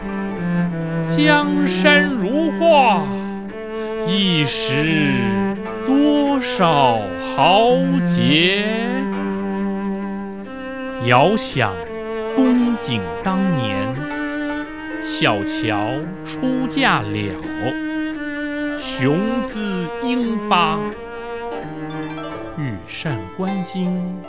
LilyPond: \new Staff \with { instrumentName = "cello" } { \time 4/4 \tempo 4 = 86 g8 f8 e4 fis4 g4~ | g4 a4 ais8 a8 g4 | a4 b4 c'4 f4 | g2. c'4~ |
c'8 ais8 a4 ais4 c'4 | d'4 dis'2 dis4~ | dis4 dis'4 d'4 c'4 | ais4 gis4 ais4 dis4 | }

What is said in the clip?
江山如画，一时多少豪杰。遥想公瑾当年，小乔出嫁了，雄姿英发，羽扇纶巾，